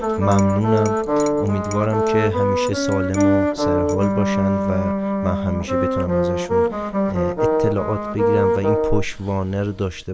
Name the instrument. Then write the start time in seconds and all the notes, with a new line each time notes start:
bassoon
0.00 A3
0.19 G3
0.62 A3
1.06 D3
1.46 G#3
1.90 A3
2.31 B3
2.70 C#4
3.14 D4
3.56 D3
3.97 G3
5.66 C4
6.06 F3
6.48 A#3
6.70 G#3
6.92 G3
7.13 F3
7.36 D#3
7.74 G#3
8.16 A#3
8.61 D#3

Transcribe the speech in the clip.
ممنونم. امیدوارم که همیشه سالم و سرحال باشن و من همیشه بتونم ازشون اطلاعات بگیرم و این پشوانه رو داشته